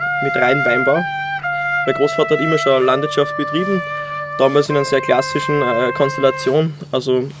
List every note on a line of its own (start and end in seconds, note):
0.00 0.94 F5
0.94 1.41 G5
1.42 1.86 F5
1.86 2.80 E5
2.80 4.67 D5
4.68 6.53 C5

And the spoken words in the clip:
mit reinem Weinbau. Mein Großvater hat immer schon Landwirtschaft betrieben, damals in einer sehr klassischen äh, Konstellation, also